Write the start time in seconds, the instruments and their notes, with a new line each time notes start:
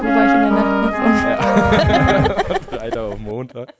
0.00 clarinet C#4, bassoon C#4, oboe G#4, flute F5
0.48 bassoon G3, oboe A#4, flute D#5
0.92 bassoon G#3, clarinet C4, oboe G#4
1.37 bassoon G3, clarinet A#3, oboe A#4
1.82 bassoon G#3, clarinet C4, oboe G#4